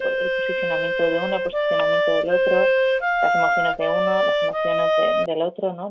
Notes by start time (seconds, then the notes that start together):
0.00 C5
1.52 D5
2.26 C5
3.00 F5
3.78 D5
4.52 D#5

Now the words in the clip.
el posicionamiento de uno, el posicionamiento del otro, las emociones de uno, las emociones del otro, ¿no?